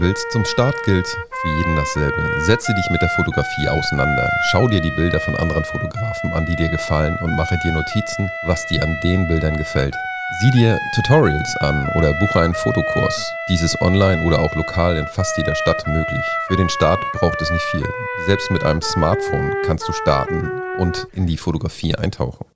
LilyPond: \new Staff \with { instrumentName = "trumpet" } { \time 4/4 \tempo 4 = 91 ais'2 c''4 ais'4 | f''4 fis''4 f''4 dis''4~ | dis''4 e''2 fis''4 | e''2. fis''4 |
gis''4 fis''4 e''4 dis''4 | e''2. dis''4 | e''4 cis''4 d''4 b'4~ | b'8 a'8 g'4 a'8. g'16 fis'4 | }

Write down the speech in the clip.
willst? Zum Start gilt für jeden dasselbe. Setze dich mit der Fotografie auseinander. Schau dir die Bilder von anderen Fotografen an, die dir gefallen und mache dir Notizen, was dir an den Bildern gefällt. Sieh dir Tutorials an oder buche einen Fotokurs. Dies ist online oder auch lokal in fast jeder Stadt möglich. Für den Start braucht es nicht viel. Selbst mit einem Smartphone kannst du starten und in die Fotografie eintauchen.